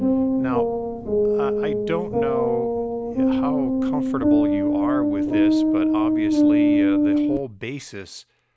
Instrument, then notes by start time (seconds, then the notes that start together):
tuba
0.00 C4
0.52 A#3
1.06 G#3
2.12 A#3
3.15 C4
4.22 D4
5.29 D#4
6.32 D4